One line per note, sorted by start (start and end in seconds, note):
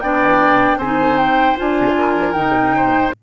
0.00 0.76 B3
0.00 0.80 D4
0.00 0.78 D5
0.00 0.78 G5
0.76 1.54 C4
0.76 1.94 C5
0.76 1.17 G#5
0.83 1.56 D#4
1.17 1.56 G5
1.56 2.34 D4
1.56 2.34 F4
1.56 2.32 G#5
1.98 2.76 A#4
2.32 3.12 D#4
2.32 3.13 D#4
2.32 3.10 G5
2.76 3.13 C5